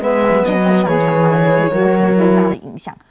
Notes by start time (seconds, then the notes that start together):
0.00 G#3 B3 B4 E5
0.45 F#3 D#5
0.86 E3 G#4 C#5
1.71 F#3 F#4 A#4
2.13 E4